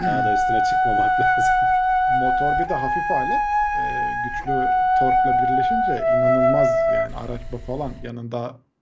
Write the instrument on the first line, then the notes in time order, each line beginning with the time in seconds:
flute
0.00 F#5
2.67 G#5
4.44 F#5
5.97 E5